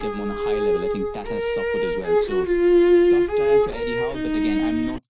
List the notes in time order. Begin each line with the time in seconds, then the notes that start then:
0.00 G#4
1.25 A#4
2.04 G#4
2.28 F#4
2.45 F4
3.28 G#4
3.73 A#4
4.13 D#4